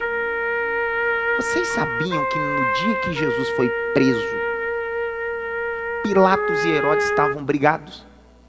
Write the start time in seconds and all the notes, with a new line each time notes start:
0.00 A#4
2.11 C5
3.15 A#4
6.31 G#4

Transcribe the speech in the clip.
Vocês sabiam que no dia que Jesus foi preso, Pilatos e Herodes estavam brigados.